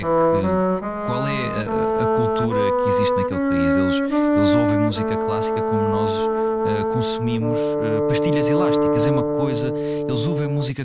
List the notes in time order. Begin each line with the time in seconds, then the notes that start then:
0.01 E3
0.41 F#3
0.80 G#3
1.66 A3
2.48 B3
3.30 C#4
4.09 D4
4.95 A3
7.39 D3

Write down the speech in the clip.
é que qual é a, a, cultura que existe naquele país. Eles, eles ouvem música clássica como nós uh, consumimos uh, pastilhas elásticas, é uma coisa. Eles ouvem música